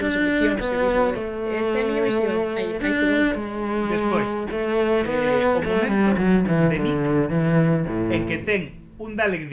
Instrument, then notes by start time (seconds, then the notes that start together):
cello
0.00 D4
0.59 B3
1.14 A3
2.80 D4
3.34 G#3
4.51 A3
5.05 B3
5.64 A3
5.87 G3
6.17 F#3
6.47 E3
6.76 D3
7.29 E3
7.87 A2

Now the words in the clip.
súas misións e dixo, sí. esta é a miña misión, ai, ai que vou. Despois, eh, o momento de Nick en que ten un Dalek